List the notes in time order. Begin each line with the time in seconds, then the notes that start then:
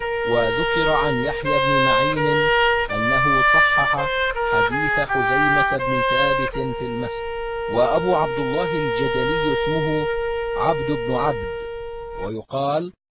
0.00 A#4
1.44 C5
2.16 A#4
2.88 D5
3.97 C5
4.34 A#4
4.70 G#4
5.08 G4
5.78 C5
6.52 A#4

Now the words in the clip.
وذكر عن يحيى بن معين أنه صحح حديث خزيمة بن ثابت في المسح. وأبو عبد الله الجدلي اسمه عبد بن عبد ويقال